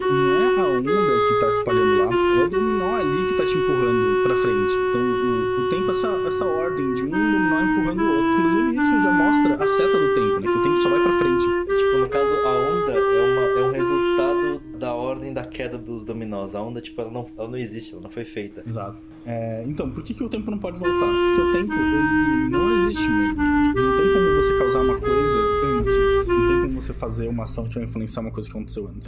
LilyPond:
\new Staff \with { instrumentName = "clarinet" } { \time 4/4 \tempo 4 = 72 fis'4 gis'4 fis'8 f'8 fis'4~ | fis'1~ | fis'8 dis'4 e'4 d'4 g'8~ | g'8 f'4. g'8 gis'4 g'8~ |
g'8 f'4 dis'2~ dis'8~ | dis'1~ | dis'4 f'4 dis'4 f'8 dis'8 | d'8 g'4. gis'4 g'8 f'8 | }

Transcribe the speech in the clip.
Não é a onda que tá espalhando lá, é o dominó ali que tá te empurrando para frente. Então o, o tempo é essa, essa ordem de um dominó empurrando o outro. Inclusive isso já mostra a seta do tempo, né? Que o tempo só vai para frente. É, tipo, no caso, a onda é, uma, é um resultado da ordem da queda dos dominós. A onda, tipo, ela não, ela não existe, ela não foi feita. Exato. É, então, por que, que o tempo não pode voltar? Porque o tempo, ele não existe mesmo, né? E não tem como você causar uma coisa antes. Não tem como você fazer uma ação que vai influenciar uma coisa que aconteceu antes.